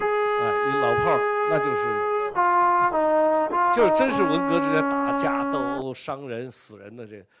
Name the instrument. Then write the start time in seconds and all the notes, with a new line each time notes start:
trombone
0.00 G#4
2.35 F4
2.92 D#4
3.51 F4
3.78 D#4
4.09 C#4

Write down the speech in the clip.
哎，一老炮儿那就是这都老炮儿。就是真是文革之间打架斗殴、伤人、死人的这，